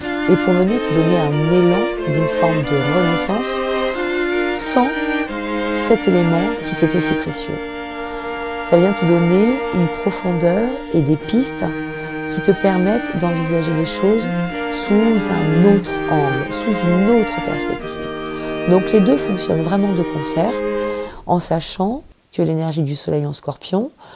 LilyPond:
<<
  \new Staff \with { instrumentName = "violin" } { \time 4/4 \tempo 4 = 91 f''4 dis''4 d''4 c''4 | f''4 dis''4 f''4 g''4 | f''2 g''4 f''4~ | f''1~ |
f''4 g''2.~ | g''4 f''2. | g''4 f''2 dis''4~ | dis''2 ais'4 c''4 | }
  \new Staff \with { instrumentName = "violin" } { \time 4/4 f'4 a'4 ais'4 c''4 | d''4 c''4. ais'4. | c''4 ais'2.~ | ais'1~ |
ais'1 | c''2 ais'4 gis'4 | g'4 c''4 ais'8 f'8 g'4~ | g'2. gis'4 | }
  \new Staff \with { instrumentName = "viola" } { \time 4/4 d'4 dis'4 f'4. dis'8 | d'4 g'4 f'4 dis'8 d'8 | dis'4 d'4 dis'4 d'4~ | d'1~ |
d'4 dis'2.~ | dis'2 d'8 c'16 d'4~ d'16 | dis'2 d'4 ais4~ | ais2 dis'2 | }
  \new Staff \with { instrumentName = "cello" } { \time 4/4 d'4 c'4 ais4 a4 | b4 c'4 d'4 dis'4 | gis4 ais4 dis4 ais4~ | ais1~ |
ais4 dis2 dis'8 d'8 | c'8 ais8 gis8 f8 ais8 gis8 g8 f8 | dis4 gis4 ais4 dis4~ | dis2. gis4 | }
>>